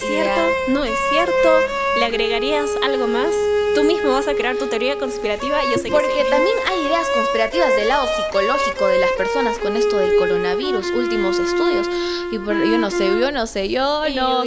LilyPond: \new Staff \with { instrumentName = "violin" } { \time 4/4 \tempo 4 = 144 c''2 cis''4 c''4 | cis''4 gis'2.~ | gis'1~ | gis'4 cis''4 c''2 |
cis''2 c''8. cis''16 dis''4 | cis''4 c''4 ais'4 gis'4~ | gis'4. fis'8 f'2~ | f'2 e'4 f'4 | }